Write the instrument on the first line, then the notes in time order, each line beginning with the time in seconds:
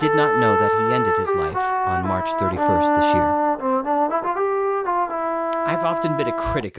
trombone
0.00 A4
1.25 G4
1.53 F#4
2.04 E4
2.56 D4
3.59 C4
3.84 D4
4.10 E4
4.23 F4
4.36 G4
4.85 F4
5.09 E4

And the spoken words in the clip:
did not know that he ended his life on March 31st this year. I've often been a critic